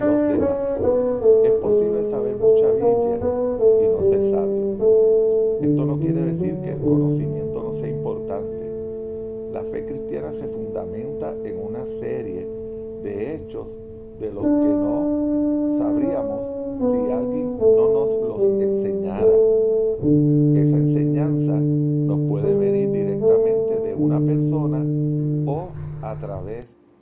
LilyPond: \new Staff \with { instrumentName = "tuba" } { \time 4/4 \tempo 4 = 75 d'8 cis'8 b8 a8 gis4 a8 ais8 | b8 a8 g4 a4 d8 e8 | fis8 d8 a2.~ | a1~ |
a2 d'2 | cis'4 b4 a4 g4 | a4 d2. | g4 a4 d2 | }